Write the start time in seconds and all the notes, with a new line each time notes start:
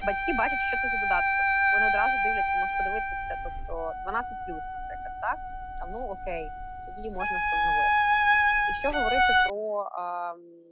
0.00 G5
3.73 F#5
7.19 G#5
8.92 F#5